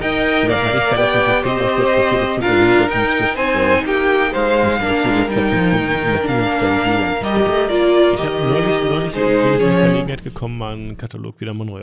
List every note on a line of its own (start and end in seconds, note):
0.00 0.49 D#4
0.00 0.96 A#4
0.00 0.48 D#5
0.00 0.49 G5
0.48 0.95 A#3
0.48 1.42 D5
0.48 0.95 F5
0.95 1.43 B3
0.95 2.40 G4
0.95 1.43 G5
1.42 2.41 C4
1.42 2.38 C5
1.42 2.41 D#5
2.41 2.90 D4
2.41 2.86 F4
2.41 3.35 A#4
2.41 2.89 F5
2.86 4.78 D#4
2.86 3.36 D#4
2.86 3.36 G5
3.35 3.84 C4
3.35 3.83 C5
3.35 3.84 G#5
3.84 4.32 A#3
3.84 4.31 G4
3.84 4.33 G5
4.31 4.80 G#3
4.31 4.79 C5
4.31 5.29 F5
4.79 5.04 A#3
4.79 5.28 D4
4.79 9.11 A#4
5.07 5.28 G#3
5.28 5.52 G3
5.28 6.21 D#4
5.28 6.26 G5
5.54 5.77 F3
5.77 6.25 D#3
6.21 7.21 A#3
6.21 7.17 D4
6.21 7.22 F5
7.21 7.45 G3
7.21 7.70 G4
7.21 7.68 D#5
7.46 7.70 A3
7.68 8.18 A#3
7.68 8.16 F4
7.68 8.16 D5
8.16 9.12 D#3
8.16 9.12 G4
8.16 9.12 D#5
9.11 9.58 G#3
9.11 9.59 D#4
9.11 10.07 G#4
9.11 9.59 C5
9.58 10.06 F3
9.58 10.07 C#4
9.58 10.07 C#5